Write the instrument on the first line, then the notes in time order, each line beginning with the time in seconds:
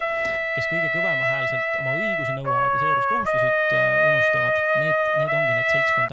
trumpet
0.00 E5
2.44 C#5
3.25 D#5
5.26 E5